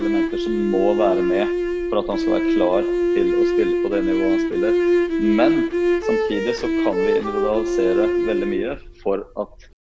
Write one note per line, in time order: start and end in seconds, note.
0.00 0.30 E4
0.30 2.10 F4
2.12 2.71 E4
2.71 3.91 F4
3.91 4.51 E4
4.53 5.09 F4
5.09 5.69 E4
5.71 6.01 F4
6.01 6.31 A4
6.31 6.61 A#4
6.62 6.92 E4
6.92 7.22 A4
7.22 7.52 G4
7.53 8.73 F4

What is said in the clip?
elementer som må være med for at han skal være klar til å spille på det nivået han spiller. Men Samtidig så kan vi individualisere veldig mye for at